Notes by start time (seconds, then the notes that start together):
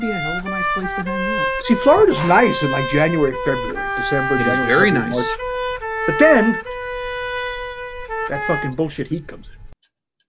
0.00 F5
0.45 D5
0.82 G4
1.05 C5
1.63 B4
2.10 C5
3.31 B4
3.74 G4
5.16 A4
5.38 B4
5.80 A4
6.65 B4
8.08 A4
8.31 G#4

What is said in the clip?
be a hell of a nice place to hang out. See, Florida's nice in like January, February, December, It January. very February, nice. March. But then that fucking bullshit heat comes in,